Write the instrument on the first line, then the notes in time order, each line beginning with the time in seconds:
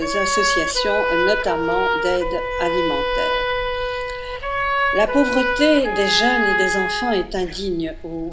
oboe
0.00 C#5
0.74 B4
1.45 A#4
2.20 B4
4.41 C#5
5.07 B4
5.83 G#4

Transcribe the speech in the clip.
associations, notamment d'aide alimentaire. La pauvreté des jeunes et des enfants est indigne au